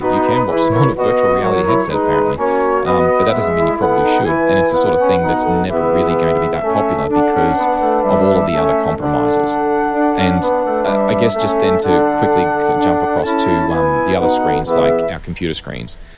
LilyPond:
<<
  \new Staff \with { instrumentName = "flute" } { \time 4/4 \tempo 4 = 127 b'4. cis''8 dis''4 cis''4 | b'4 cis''4 dis''4 e''4 | fis''4 gis''4 fis''2 | e''2. fis''4~ |
fis''4 e''2 fis''4~ | fis''2. e''4~ | e''4 fis''2. | a''4 gis''4 fis''4 e''4 | }
  \new Staff \with { instrumentName = "horn" } { \time 4/4 fis'4 gis'8 ais'8 b'4 ais'4 | gis'4 fis'2 gis'4 | a'4 b'2~ b'8 a'8 | gis'2 a'2 |
b'2 a'2~ | a'2 b'2 | a'1~ | a'4 b'4. a'8 gis'4 | }
  \new Staff \with { instrumentName = "saxophone" } { \time 4/4 dis'4 e'4 fis'4. e'8 | dis'4 cis'4 b4. e'8~ | e'8 dis'8 e'4. cis'8 dis'4 | b2 cis'4 d'4~ |
d'2 cis'4 d'4~ | d'1 | cis'4 d'2. | e'2 dis'4 b4 | }
  \new Staff \with { instrumentName = "bassoon" } { \time 4/4 b4 e4 b,4 fis4 | gis4 ais4 b4 gis4 | b4 e4 b4 b,4 | e2 a4 d'8 cis'8 |
b8 a8 g4 a4 d4~ | d4 d'8 cis'8 b8 a8 g4 | a4 d2 d'4 | cis'4 b4 b,4 e4 | }
>>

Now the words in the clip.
you can watch them on a virtual reality headset. Apparently, um, but that doesn't mean you probably should. And it's a sort of thing that's never really going to be that popular because of all of the other compromises. And uh, I guess just then to quickly jump across to um, the other screens, like our computer screens,